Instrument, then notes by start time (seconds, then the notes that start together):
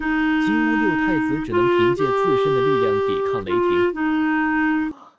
clarinet
0.00 D#4
1.50 F4
1.96 G4
3.46 F4
3.93 D#4